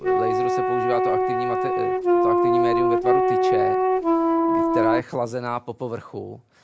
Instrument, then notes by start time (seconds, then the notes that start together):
saxophone
0.00 F#4
2.00 F4
3.00 F#4
4.00 E4